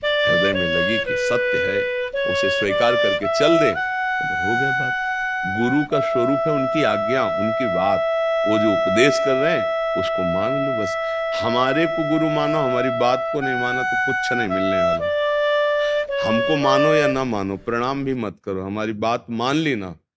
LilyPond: \new Staff \with { instrumentName = "clarinet" } { \time 4/4 \tempo 4 = 112 d''4 cis''4 b'2 | cis''4 d''4 e''4 fis''4~ | fis''2. e''4~ | e''1~ |
e''1~ | e''1~ | e''4 fis''2 e''4 | d''2 cis''4 d''4 | }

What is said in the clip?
हृदय में लगी कि सत्य है, उसे स्वीकार करके चल दे तो बस हो गया बात। गुरु का स्वरूप है उनकी आज्ञा, उनकी बात। वो जो उपदेश कर रहे हैं, उसको मान लो बस। हमारे को गुरु मानो, हमारी बात को नहीं माना तो कुछ नहीं मिलने वाला। हमको मानो या ना मानो प्रणाम भी मत करो हमारी बात मान ली ना